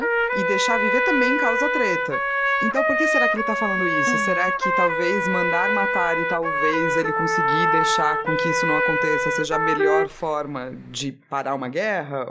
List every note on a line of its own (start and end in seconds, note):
0.00 0.29 A#4
0.29 2.11 B4
2.11 2.72 C#5
2.75 3.36 D#5
3.36 4.59 C#5
4.61 4.88 C5
4.88 6.41 B4
6.43 6.72 C#5
6.72 7.02 B4
7.03 8.25 A4
8.25 9.47 B4
9.50 9.79 A4
9.79 10.09 G4